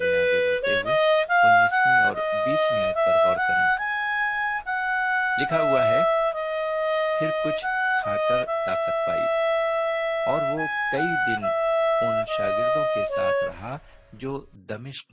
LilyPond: \new Staff \with { instrumentName = "clarinet" } { \time 4/4 \tempo 4 = 142 b'4. cis''8 dis''4 f''4 | fis''4 dis''2 e''4 | fis''4 gis''2 fis''4~ | fis''4 e''2 dis''4~ |
dis''2 fis''4 dis''4 | e''1~ | e''4 gis''4 fis''4 e''4~ | e''4 dis''2 cis''4 | }